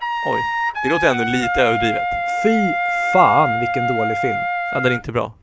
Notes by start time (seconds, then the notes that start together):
0.00 A#5
0.74 G#5
1.10 F#5
1.42 F5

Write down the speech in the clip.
Oj. Det låter ändå lite överdrivet. Fy fan vilken dålig film. Ja, den är inte bra.